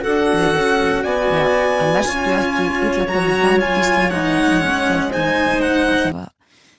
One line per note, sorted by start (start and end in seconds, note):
0.00 0.54 D4
0.00 2.03 F#4
0.00 1.02 A4
0.00 1.03 F#5
0.54 1.04 C#4
1.02 2.06 B3
1.02 2.04 D5
1.02 3.06 G#5
2.06 3.07 C#4
2.06 3.07 F4
2.06 5.09 C#5
3.07 4.09 F#3
3.07 3.59 F#4
3.07 3.58 A#5
3.59 4.10 F4
3.59 4.10 G#5
4.10 6.12 G#3
4.10 4.60 D#4
4.10 5.11 F#5
4.60 5.11 C#4
5.09 6.12 D#4
5.09 6.11 C5
5.09 5.60 G#5
5.60 6.11 F#5